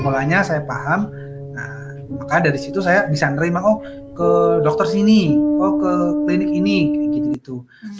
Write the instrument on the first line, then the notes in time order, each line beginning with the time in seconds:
tuba
0.00 C#3
2.10 C#4
4.20 A3
5.25 D4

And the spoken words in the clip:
polanya saya paham. Nah maka dari situ saya bisa nerima oh ke dokter sini oh ke klinik ini kayak gitu gitu hmm.